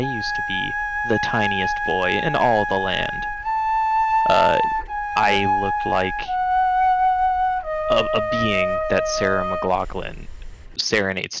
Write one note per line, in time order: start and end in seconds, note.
0.00 3.43 G#5
3.43 4.82 A5
4.87 6.24 G#5
6.24 7.62 F#5
7.62 9.71 D#5